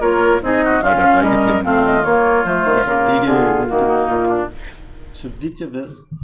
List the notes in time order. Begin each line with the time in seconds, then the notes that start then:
0.00 A#3 F4 A#4 C#5
0.41 C4 D#4 G#4 D#5
0.64 F#4
0.81 C#4 F4 F5
1.21 G3 A#4 D#5
1.61 A3 C4 F4 F5
1.84 D#5
2.04 A#3 C#5
2.44 F3 A3 C5
2.64 D#3
2.84 C#3 A#3 A#4
3.25 D3 B3 G#4
3.67 D#3 A#3 F#4
3.87 D#4
4.07 A#2 F4
4.28 D4